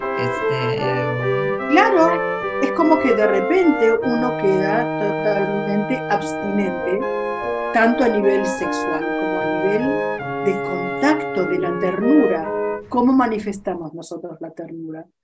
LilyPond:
<<
  \new Staff \with { instrumentName = "trumpet" } { \time 4/4 \tempo 4 = 150 c''2 d''2 | e''8 d''2~ d''8 e''4 | f''2 g''2~ | g''1~ |
g''4. gis''2 g''8~ | g''8 gis''2 g''4.~ | g''8 gis''4 f''2~ f''8~ | f''4 cis''4 dis''4 b'4 | }
  \new Staff \with { instrumentName = "horn" } { \time 4/4 g'4 a'4 g'8 a'8 b'4 | c''2 b'4 c''4~ | c''4 ais'2.~ | ais'1~ |
ais'8 c''2 d''4 ais'8~ | ais'8 c''4 ais'2~ ais'8~ | ais'8 c''4 gis'2~ gis'8~ | gis'2 ais'4 gis'4 | }
  \new Staff \with { instrumentName = "trombone" } { \time 4/4 e'2 d'4 g'4~ | g'4 a'4 g'2 | c'4 d'4 dis'2~ | dis'1~ |
dis'4. f'2 dis'8~ | dis'4. f'4 dis'4.~ | dis'4. cis'2~ cis'8~ | cis'2 ais4 dis'4 | }
  \new Staff \with { instrumentName = "tuba" } { \time 4/4 c'8 b8 a4 b4 g4 | c'4 f4 g4 c'8 ais8 | a4 ais4 dis2~ | dis2.~ dis8 dis'8 |
d'8 c'8 ais8 gis4 ais4 dis'8 | cis'8 c'4 d'4 dis'4 dis8~ | dis8 gis4 cis2~ cis8~ | cis8 dis8 f4 g4 gis4 | }
>>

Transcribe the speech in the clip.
Este... Claro, es como que de repente uno queda totalmente abstinente, tanto a nivel sexual como a nivel de contacto, de la ternura. ¿Cómo manifestamos nosotros la ternura?